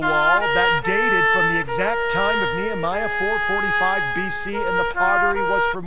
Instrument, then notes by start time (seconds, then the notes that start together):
oboe
0.01 F4
0.40 A#4
0.83 A4
1.67 A#4
2.91 G#4
4.52 A#4
4.94 F4
5.34 A#4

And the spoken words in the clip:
wall that dated from the exact time of Nehemiah 445 BC, and the pottery was from